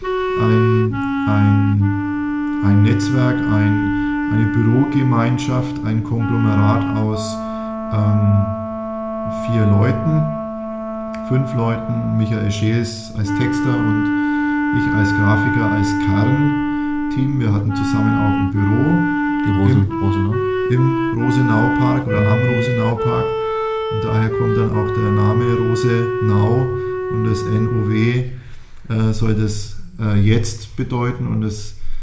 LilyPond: \new Staff \with { instrumentName = "clarinet" } { \time 4/4 \tempo 4 = 68 fis'4 cis'4 d'2~ | d'2. cis'4 | a1~ | a2. d'4~ |
d'1 | cis'4 d'4. e'8 fis'8 e'8 | d'4 b'4 a'4. g'8 | fis'1 | }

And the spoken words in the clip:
ein, ein, ein Netzwerk, ein, eine Bürogemeinschaft, ein Konglomerat aus ähm, vier Leuten, fünf Leuten, Michael Scheels als Texter und ich als Grafiker, als Kernteam. Wir hatten zusammen auch ein Büro. Die Rosen, Im, Rosenau? Im Rosenau-Park oder mhm. am Rosenau-Park. Und daher kommt dann auch der Name Rosenau und das NOW äh, soll das äh, jetzt bedeuten und das,